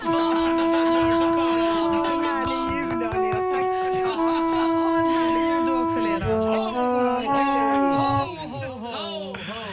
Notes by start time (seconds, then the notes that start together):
0.01 E4
3.10 F#4
4.12 E4
6.20 A3
6.72 B3
7.22 C#4